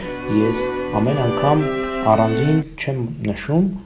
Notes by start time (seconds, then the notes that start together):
0.00 B2 D4 F#4 B4
1.06 B3 G4 D5
1.58 C4 E5
2.08 A3 A4 F#5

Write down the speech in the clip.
ես ամեն անգամ առանձին չեմ նշում,